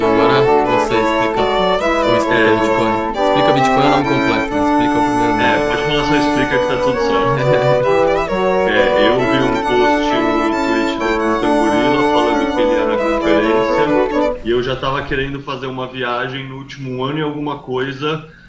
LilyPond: <<
  \new Staff \with { instrumentName = "violin" } { \time 4/4 \tempo 4 = 134 a'4. b'8 cis''4 d''4 | e''8 d''8 cis''2 d''4 | e''8 f''8 g''4 fis''2~ | fis''1~ |
fis''8 d''4 e''8 d''16 e''16 cis''4 d''8~ | d''8 e''8 fis''16 g''16 fis''4 e''4 a''8~ | a''8 g''8 fis''2.~ | fis''4 e''8 d''8 cis''4 b'8 cis''16 d''16 | }
  \new Staff \with { instrumentName = "flute" } { \time 4/4 e'4 fis'8 gis'8 a'2 | b'4 a'2 g'4~ | g'4 a'2.~ | a'2~ a'8 b'4 cis''8~ |
cis''8 b'2 ais'4 b'8~ | b'8 a'2.~ a'8~ | a'8 cis''4 a'2~ a'8 | b'4. gis'8 a'2 | }
  \new Staff \with { instrumentName = "saxophone" } { \time 4/4 cis'4 d'4 e'4 fis'4 | e'2. d'4 | c'8 d'8 e'4 d'2~ | d'2.~ d'8 cis'8~ |
cis'8 fis'4 g'4 fis'4.~ | fis'8 e'4 d'4 e'4.~ | e'4. d'2~ d'8~ | d'4 e'2 fis'8 d'8 | }
  \new Staff \with { instrumentName = "bassoon" } { \time 4/4 a,4 a2 gis8 fis8 | gis4 a2 b4 | c'4 cis'4 d'2 | d4. d'4 b4 ais8~ |
ais8 b4 e4 fis4 b8~ | b8 cis'4 d'2 cis'8~ | cis'8 a4 d'8 d4 d'8 cis'8 | b8 a8 gis8 e8 a8 b8 d'8 b8 | }
>>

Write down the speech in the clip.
E agora você explica ou explica é, Bitcoin. Eu... Explica Bitcoin é o nome completo, né? Explica o primeiro nome. É, pode falar só explica que tá tudo certo. É, eu vi um post no tweet do Contangorila falando que ele ia na conferência e eu já estava querendo fazer uma viagem no último ano e alguma coisa